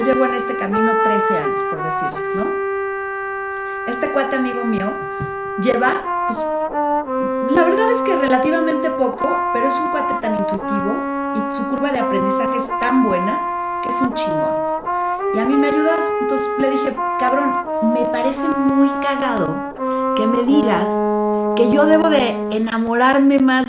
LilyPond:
\new Staff \with { instrumentName = "trombone" } { \time 4/4 \tempo 4 = 85 g'4 a'4 g'8 fis'8 g'4~ | g'1~ | g'8 f'8 dis'8 d'8 c'2~ | c'4 f'4. dis'8 cis'4~ |
cis'4 c'4 f'2 | dis'4 f'8 g'8 gis'2 | f'4 dis'4 cis'2 | c'4 gis2. | }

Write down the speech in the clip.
llevo en este camino 13 años, por decirles, ¿no? Este cuate amigo mío lleva, pues, la verdad es que relativamente poco, pero es un cuate tan intuitivo y su curva de aprendizaje es tan buena que es un chingón. Y a mí me ayuda. Entonces le dije, cabrón, me parece muy cagado que me digas que yo debo de enamorarme más